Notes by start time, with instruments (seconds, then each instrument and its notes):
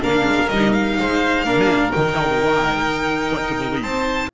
0.00 double bass A#3, viola D4, oboe A#4, violin F5
0.24 double bass G#3
0.48 double bass G3, viola D#4, violin D#5
0.72 violin F5
0.99 double bass G#3, oboe C5
1.43 double bass A#3, viola D4, oboe A#4
1.91 double bass D#3, viola D#4, violin G5
3.34 double bass D#4
3.81 double bass C4, oboe C5, violin A5